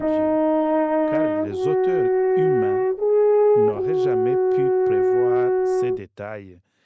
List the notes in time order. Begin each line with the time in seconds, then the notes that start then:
0.00 D#4
1.50 F#4
2.98 G#4
3.75 F#4